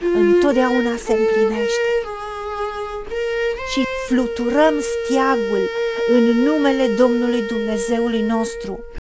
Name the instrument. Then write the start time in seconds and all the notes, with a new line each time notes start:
viola
0.01 F4
0.49 A#4
1.06 A4
1.54 A#4
2.03 G#4
3.10 A#4
3.58 C5
4.08 A#4